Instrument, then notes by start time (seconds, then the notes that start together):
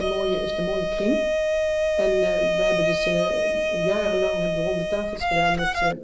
violin
0.00 D#5
5.20 F5
5.58 F#5
5.74 F5